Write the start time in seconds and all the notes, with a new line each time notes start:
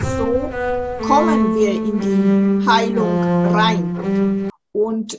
0.02 C4
0.51 B3
0.99 A3
1.99 G3
2.98 F3
4.02 G3